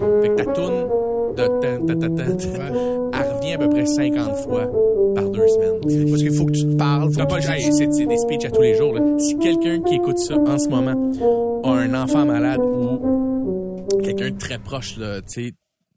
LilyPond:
\new Staff \with { instrumentName = "tuba" } { \time 4/4 \tempo 4 = 134 gis4 cis'8 b8 ais4 b4 | e4 fis4 b4 cis'4 | d'4. cis'8 b8 a8 g4 | a4 d2. |
cis'4 d'4 ais4 a4 | d'4 e'4 f'4 d'4 | c'4 ais4 c'4 d'4 | b4 c'4 fis4 g4 | }